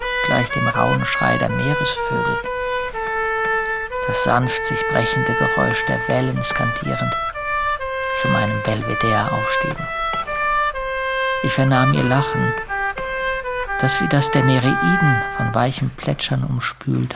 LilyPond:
\new Staff \with { instrumentName = "oboe" } { \time 4/4 \tempo 4 = 123 b'4 cis''8 b'8 cis''4 b'4 | ais'4 b'4 a'2 | b'4 a'2.~ | a'4 d''4 e''4 d''4 |
c''2 d''4 c''4 | e''4 d''4 c''2 | d''8 b'8 a'4 g'8 c''4 b'8 | g'4 a'4 g'2 | }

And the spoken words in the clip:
gleich dem rauen Schrei der Meeresvögel, das sanft sich brechende Geräusch der Wellen skandierend zu meinem Belvedere aufstiegen. Ich vernahm ihr Lachen, das wie das der Nereiden von weichem Plätschern umspült